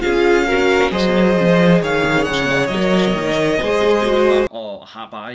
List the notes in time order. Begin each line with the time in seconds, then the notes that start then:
0.00 C#4 F4 G#4 F5
0.45 F#4 A#4
0.90 F#3 G#4 C5 D#5
1.36 F3
1.81 D#3 C#5 F5
2.24 C#3 F#5
2.66 F#3 D#5
2.73 A#4
3.14 D#3
3.61 G#3 G#4 C5
4.05 F#4